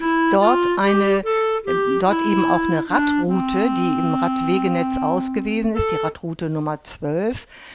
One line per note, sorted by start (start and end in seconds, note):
0.00 0.39 E4
0.39 0.80 F4
0.81 1.22 G4
1.22 1.63 A4
1.63 2.04 G4
2.06 2.87 E4
2.87 3.26 D4
3.26 5.71 C4
5.72 6.13 A4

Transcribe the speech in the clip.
dort eine äh, dort eben auch eine Radroute, die im Radwegenetz ausgewiesen ist, die Radroute Nummer 12,